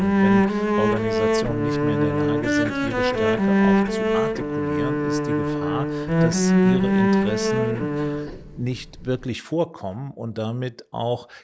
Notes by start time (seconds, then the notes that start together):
0.00 G3
0.48 G#3
0.97 A3
1.47 D3
2.43 D4
2.69 C#4
2.91 B3
3.15 A3
3.38 G3
3.86 A3
4.38 D3
6.07 E3
6.32 F#3
6.79 G3
7.26 A3
7.78 D3